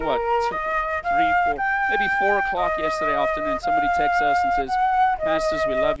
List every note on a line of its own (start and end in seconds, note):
0.00 0.51 A#4
0.51 1.03 D#5
1.03 1.54 F5
1.57 2.56 G5
2.56 3.59 D#5
3.62 4.65 F5
4.65 5.17 F#5
5.17 5.95 D#5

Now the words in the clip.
what, two, three, four, maybe four o'clock yesterday afternoon. Somebody texts us and says, Pastors, we love